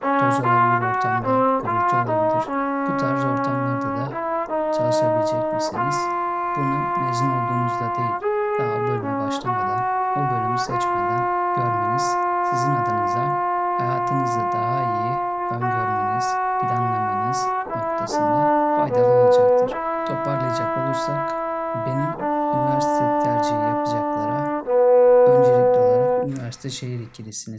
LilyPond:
\new Staff \with { instrumentName = "trombone" } { \time 4/4 \tempo 4 = 73 cis'8 f'8 fis'8 c'8 f'8 dis'8 cis'4~ | cis'4 e'8 dis'4. f'4~ | f'2 gis'4 cis'8 fis'8~ | fis'4 f'2.~ |
f'2. fis'4~ | fis'4. e'8 d'4 b4 | e'2. d'4~ | d'2 b2 | }